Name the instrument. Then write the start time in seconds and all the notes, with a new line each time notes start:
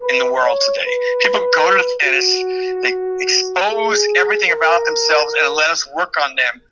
horn
0.00 B4
0.42 C#5
0.83 B4
2.02 F#4
3.66 G#4
4.46 A#4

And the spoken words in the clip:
in the world today. People go to the dentist, they expose everything about themselves and let us work on them